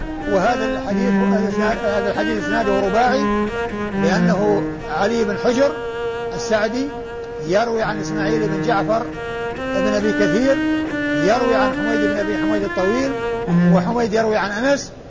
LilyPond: \new Staff \with { instrumentName = "cello" } { \time 4/4 \tempo 4 = 138 dis'8 d'8 c'4 g4. gis8 | ais4 dis'8 d'8 c'8 ais8 gis4 | ais8 gis8 g8 f8 dis4 ais4~ | ais1~ |
ais2 dis2~ | dis4 ais4 c'4 d'4 | dis'4 d'4 c'4 d'4 | dis'4 f'4 ais4 f4 | }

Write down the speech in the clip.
وهذا الحديث هذا الحديث إسناده رباعي لأنه علي بن حجر السعدي يروي عن إسماعيل بن جعفر بن أبي كثير يروي عن حميد بن أبي حميد الطويل وحميد يروي عن أنس